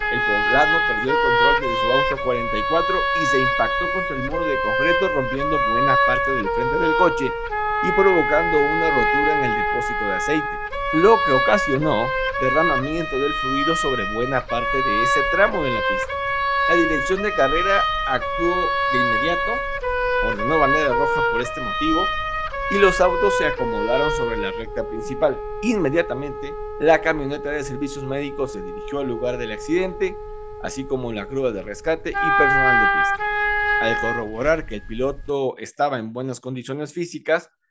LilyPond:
\new Staff \with { instrumentName = "oboe" } { \time 4/4 \tempo 4 = 56 gis'4 ais'8 c''8 cis''2 | c''4 cis''4 ais'4 gis'4~ | gis'2 cis''4 c''8 cis''8 | dis''4. cis''4 c''8 cis''4 |
dis''4 cis''4. b'8 cis''8 ais'8 | dis''4 cis''8 b'8 ais'4 gis'4~ | gis'1~ | gis'2 g'4 gis'4 | }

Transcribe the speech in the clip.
El poblano perdió el control de su auto 44 y se impactó contra el muro de concreto rompiendo buena parte del frente del coche y provocando una rotura en el depósito de aceite, lo que ocasionó derramamiento del fluido sobre buena parte de ese tramo de la pista. La dirección de carrera actuó de inmediato, ordenó bandera roja por este motivo y los autos se acomodaron sobre la recta principal. Inmediatamente, la camioneta de servicios médicos se dirigió al lugar del accidente, así como la grúa de rescate y personal de pista. Al corroborar que el piloto estaba en buenas condiciones físicas,